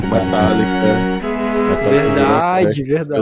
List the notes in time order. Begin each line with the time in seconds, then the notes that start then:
0.00 F#3 C#4 A#4 F#5
1.20 G#3 B3 G#4 E5
1.78 A#3 C#4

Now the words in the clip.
Com Metallica Metallica verdade, verdade.